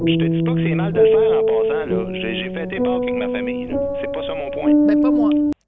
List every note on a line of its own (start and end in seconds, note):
0.00 0.92 E3
0.94 1.86 A3
1.88 2.76 F#3
2.76 3.68 B3
3.70 4.62 C#4
4.62 5.53 D4